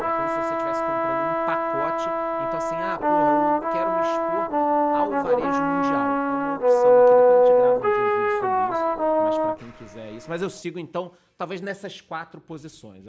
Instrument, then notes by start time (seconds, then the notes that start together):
trombone
0.00 E4
3.01 D4
3.61 E4
4.50 D4
5.09 C#4
5.25 B3
5.42 C#4
6.59 B3
7.82 G#4
8.42 F#4
8.70 E4
8.97 D#4